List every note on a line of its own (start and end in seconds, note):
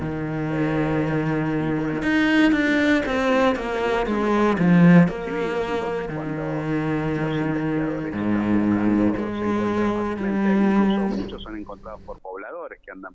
0.00 2.02 D#3
2.02 2.51 D#4
2.51 3.02 D4
3.05 3.55 C4
3.55 4.06 A#3
4.06 4.57 G#3
4.58 5.08 F3
5.08 6.08 A#3
6.08 8.12 D#3
8.12 9.14 G#2
9.16 10.16 G#3
10.16 11.18 G3